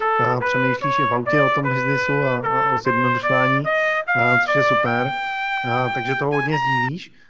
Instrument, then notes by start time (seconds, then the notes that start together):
trumpet
0.00 A4
0.41 B4
0.80 C#5
1.25 D5
1.63 B4
2.42 A4
2.85 C5
3.22 D5
3.64 D#5
4.06 F5
4.46 D5
4.85 G5
6.31 G#5
6.51 A#5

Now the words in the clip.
uh, přemýšlíš i v autě o tom biznisu a, a o zjednodušování, uh, což je super, uh, takže toho hodně sdílíš.